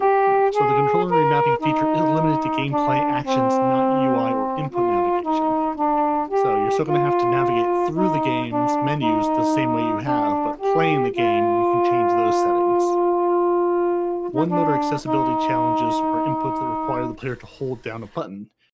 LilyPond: \new Staff \with { instrumentName = "saxophone" } { \time 4/4 \tempo 4 = 112 g'4 gis'4 ais'4 dis'4~ | dis'4 d'4 c'2~ | c'8. f'4 dis'4 d'4 g'16~ | g'8. f'2 dis'4 d'16~ |
d'8. dis'2 d'4 g'16~ | g'8. f'2.~ f'16~ | f'2~ f'8. dis'16 d'4 | dis'1 | }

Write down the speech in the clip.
So the controller remapping feature is limited to gameplay actions, not UI or input navigation. So you're still going to have to navigate through the game's menus the same way you have, but playing the game, you can change those settings. One motor accessibility challenges are inputs that require the player to hold down a button.